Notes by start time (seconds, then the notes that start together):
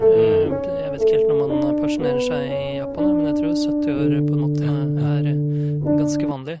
0.00 A3
0.49 C#4
0.98 A3
1.49 D4
2.01 B3
2.47 C#4
2.97 D4
3.95 D3
5.85 D4